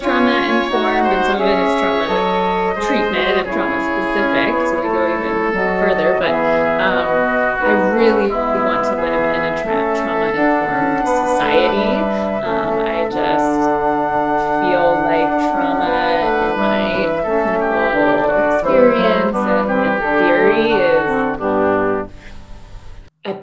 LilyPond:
<<
  \new Staff \with { instrumentName = "flute" } { \time 4/4 \tempo 4 = 87 gis''4 fis''4 e''4 dis''4~ | dis''4 cis''2. | dis''4 e''4 dis''4 b'4 | e''2. fis''4~ |
fis''4 e''2 fis''4~ | fis''1 | e''2 d''4 c''4 | b'4 a'2 g'4 | }
  \new Staff \with { instrumentName = "oboe" } { \time 4/4 cis''4. c''8 cis''2 | c''4 gis'2 a'4~ | a'4 gis'4 fis'2 | e'4 gis'4 a'2 |
b'2 a'2~ | a'2. b'4~ | b'4 a'8 g'4 fis'8 e'4 | d'8 g'4. fis'4 d'4 | }
  \new Staff \with { instrumentName = "saxophone" } { \time 4/4 f'4 fis'4 gis'4 a'4 | gis'8 fis'8 e'2. | fis'4 b2 dis'8 cis'8 | b2 cis'4 d'4~ |
d'2 cis'4 d'4~ | d'1~ | d'4 cis'4 d'4 g8 a8 | b8 c'8 d'8 a8 d'8 c'8 b4 | }
  \new Staff \with { instrumentName = "bassoon" } { \time 4/4 cis'4 dis'4 cis'4 fis4 | gis4 cis4 cis'8 b8 a4 | fis4 e4 b,4 b8 a8 | gis4 e4 a4 d'8 cis'8 |
b8 a8 g4 a4 d4~ | d2 d'8 cis'8 b8 a8 | g8 e8 a4 d4 e8 fis8 | g4 d2 g,4 | }
>>